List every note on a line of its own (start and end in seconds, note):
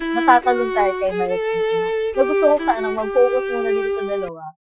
0.00 0.42 E4
0.43 1.07 F#4
1.10 1.28 G#4
1.28 2.13 A4
2.13 2.56 G4
2.58 2.76 E4
2.76 2.98 F#4
3.00 4.29 G4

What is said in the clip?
Natatalon tayo kay Miles. Na gusto ko sanang mag-focus muna dito sa dalawa